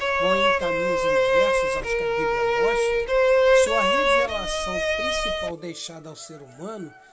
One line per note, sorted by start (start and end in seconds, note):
0.00 0.60 C#5
0.60 1.82 C5
1.83 3.06 A#4
3.07 3.66 C5
3.66 4.27 C#5
4.28 5.50 D#5